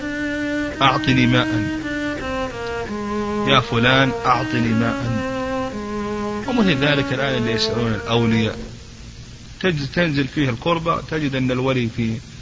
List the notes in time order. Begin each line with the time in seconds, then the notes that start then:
0.00 D4
0.74 D#4
1.81 D4
2.20 C4
2.50 A#3
2.88 G#3
3.59 A#3
4.31 D#4
4.68 C#4
5.04 C4
5.72 G#3
6.44 C#4
7.15 A3
7.87 A#3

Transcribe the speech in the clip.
أعطني ماء يا فلان أعطني ماء ومثل ذلك الآن اللي يسألون الأولياء. تجد تنزل فيه القربة تجد أن الولي في